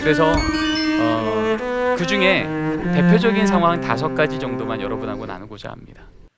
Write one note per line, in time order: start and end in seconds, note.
0.00 0.39 D4
0.39 1.18 D#4
1.18 1.58 A3
1.58 1.99 B3
2.01 2.38 C4
2.38 2.78 D#3
2.83 3.21 F3
3.21 3.62 G3
3.62 5.24 C3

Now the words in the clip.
그래서 어, 그 중에 대표적인 상황 다섯 가지 정도만 여러분하고 나누고자 합니다.